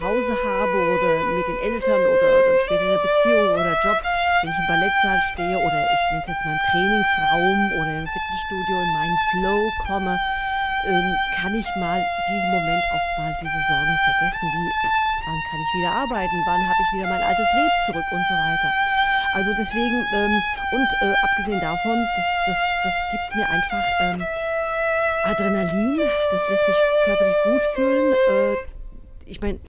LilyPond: \new Staff \with { instrumentName = "violin" } { \time 4/4 \tempo 4 = 67 b'2 c''4 d''4 | e''8 f''8 g''4 f''4 g''4~ | g''4 a''2 g''4~ | g''4 f''2 g''4 |
a''4 ais''4 a''4 f''4 | g''2 gis''4 g''4 | f''2 g''8 f''8 e''4~ | e''4 d''2 c''4 | }